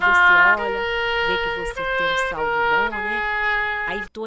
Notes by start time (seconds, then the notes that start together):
0.00 F4
0.57 A#4
1.76 C5
2.36 A#4
2.90 G#4